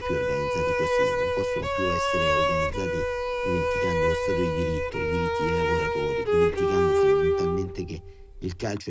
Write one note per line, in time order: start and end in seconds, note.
0.00 1.62 B4
1.62 2.71 C#5
2.73 4.91 B4
4.92 6.25 A#4
6.25 6.52 G#4
6.55 7.64 G4